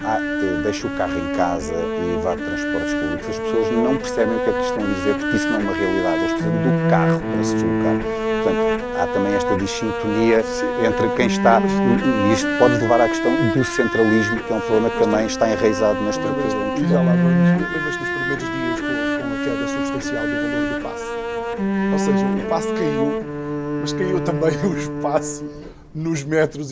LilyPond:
\new Staff \with { instrumentName = "cello" } { \time 4/4 \tempo 4 = 75 d'4 cis'4 a4 d'4 | a4 b4 cis'8 d'8 e'4 | e4 a,4 a4 b4 | ais4 b4 g4 c'8 d'8 |
e'4 f'4 ais4 c'4~ | c'4 f4 f'4 e'8 d'8 | cis'4 d'4 ais4 g4 | a4 d2. | }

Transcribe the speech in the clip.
ah, deixe o carro em casa e vá de transportes públicos, as pessoas não percebem o que é que lhes estão a dizer, porque isso não é uma realidade. Eles precisam do carro para se deslocar. Portanto, há também esta dissintonia Sim. entre quem está. Mas... E isto pode nos levar à questão do centralismo, que é um Sim, problema que também tu... está enraizado na estrutura. E já lá vamos. Lembras-te dos primeiros dias com, com a queda substancial do valor do passe? Ou seja, o passe caiu mas caiu também o espaço nos metros